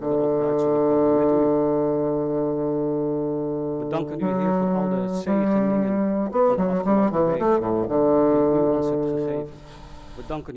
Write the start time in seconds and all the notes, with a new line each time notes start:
0.00 D3
4.20 F#3
5.25 G3
6.31 B3
6.56 F#3
6.84 G3
7.11 E3
7.39 A3
7.60 A2
7.88 D3